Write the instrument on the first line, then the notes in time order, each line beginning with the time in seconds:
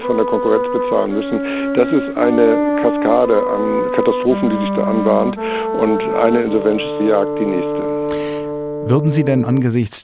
bassoon
0.00 B3
1.08 C#4
2.15 D4
3.20 B3
4.29 G3
5.35 A3
6.44 D3